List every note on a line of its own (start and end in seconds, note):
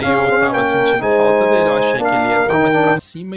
0.00 0.28 C#4
0.00 0.53 C#4
0.00 0.50 G#4
0.00 0.51 F5
0.28 0.38 C4
0.38 0.99 C#4
0.52 1.01 A#3
0.52 1.01 A#4
0.52 1.02 G5
0.99 1.98 G#3
0.99 1.98 D#4
0.99 2.00 C5
0.99 2.01 G#5
1.98 2.47 A#3
1.98 2.47 D4
1.98 2.99 A#4
1.98 2.49 F5
2.49 2.98 D#3
2.49 2.73 D#4
2.49 2.98 G5
2.73 2.98 D4